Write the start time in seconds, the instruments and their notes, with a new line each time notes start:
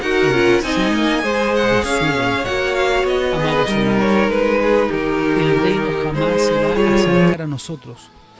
0.00 cello D#4, viola F#4, violin A#4 F#5
0.31 cello C#4, viola F4
0.61 cello C4, viola D#4, violin D#5 G#5
0.93 cello A#3
1.22 cello G#3, viola G#4, violin C5
1.55 violin F#5
1.83 cello C#4, violin C#5 F5
2.45 cello A#3, viola F#4, violin F#5
2.75 violin F5
3.03 cello B3, violin D#5
3.38 viola G#4, violin B4
3.66 cello G3, viola D#4, violin A#4
3.99 violin C#5
4.28 cello G#3, violin B4
4.62 violin G#4
4.87 cello D#3, violin G4 A#4
6.13 cello G#3, violin G#4 C5
6.74 cello G3, viola F4, violin C#5
7.05 cello F3